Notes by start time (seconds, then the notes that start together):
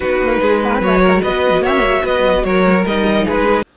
0.00 B3 D#4 F#4 B4
0.21 A#3
0.41 G#3 G#4
0.62 B4
0.80 F#3 F#4 C#5
1.01 A#4
1.22 B3 B4 D#5
1.61 A#3 C#5 E5
2.03 B3 B4 D#5
2.44 F#3 A#4 C#5
2.85 G3 D#4 D#5
3.25 G#3 G#4 B4